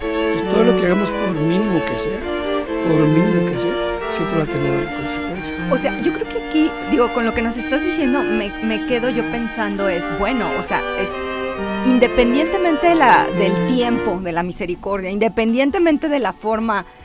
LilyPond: <<
  \new Staff \with { instrumentName = "violin" } { \time 4/4 \tempo 4 = 135 cis''4 d''4 e''8 d''8 cis''4~ | cis''4 d''4 c''2 | d''4 e''4 f''2 | g''2 f''2~ |
f''4 g''4 gis''4 g''4~ | g''2 f''2 | g''4 dis''2. | d''4 c''2 ais'4 | }
  \new Staff \with { instrumentName = "violin" } { \time 4/4 a'2 b'4 a'4~ | a'4 f'8 g'8 a'2 | ais'2 c''4 ais'4~ | ais'1~ |
ais'1~ | ais'2. c''4 | d''4 c''4 ais'4 c''4~ | c''8 ais'4. a'4 f'4 | }
  \new Staff \with { instrumentName = "viola" } { \time 4/4 e'4 fis'4 e'2~ | e'4 d'4 e'4 f'4~ | f'4 g'4 f'4 d'4 | dis'2 d'2~ |
d'4 dis'4 f'4 dis'4~ | dis'2 f'8 g'8 gis'4 | g'2. f'4~ | f'8 g'16 gis'16 g'4 f'8 dis'8 d'4 | }
  \new Staff \with { instrumentName = "cello" } { \time 4/4 a4 fis4 gis4 a4~ | a4 ais4 a4 f4 | ais4 a8 g8 a4 ais4 | dis8 f8 g8 dis8 ais2~ |
ais4 dis'4 d'4 dis'4 | dis4 dis'4 d'4 c'4 | b4 c'4 g4 a4 | ais4 dis4 f4 ais,4 | }
>>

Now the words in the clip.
Entonces, todo lo que hagamos, por mínimo que sea, por mínimo que sea, siempre va a tener una consecuencia. O sea, yo creo que aquí, digo, con lo que nos estás diciendo, me, me quedo yo pensando es, bueno, o sea, es independientemente de la, del tiempo, de la misericordia, independientemente de la forma